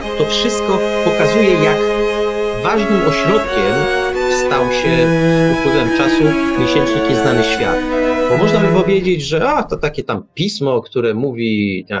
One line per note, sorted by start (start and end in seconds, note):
0.00 2.75 G#3
0.00 3.47 G#4
0.00 2.75 C5
0.00 2.76 D#5
2.75 3.44 C#4
2.75 4.13 C#5
2.75 3.47 E5
3.47 4.13 A#3
3.47 4.82 F#4
3.47 4.14 F#5
4.13 4.82 B3
4.13 6.22 B4
4.13 4.48 A5
4.49 6.91 G#5
4.82 5.53 E3
4.82 7.58 E4
5.53 5.88 E4
5.88 6.22 D#4
6.22 6.54 C#4
6.22 7.59 C#5
6.54 6.88 B3
6.88 7.57 A3
6.88 7.91 F#5
7.59 8.29 B3
7.59 8.29 D#4
7.59 8.97 B4
7.91 8.94 E5
8.30 9.02 E3
8.30 8.99 G#4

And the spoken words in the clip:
To wszystko pokazuje, jak ważnym ośrodkiem stał się z upływem czasu miesięcznik Nieznany Świat. Bo można by powiedzieć, że a, to takie tam pismo, które mówi